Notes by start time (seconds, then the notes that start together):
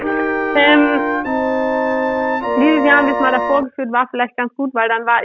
0.00 D#4 G4 A#4 G5
0.64 D4 F4
1.23 C4 D#4 C5 A5
2.40 A#3 F4 D5 A#5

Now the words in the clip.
Ähm, dieses Jahr haben wir es mal davor geführt, war vielleicht ganz gut, weil dann war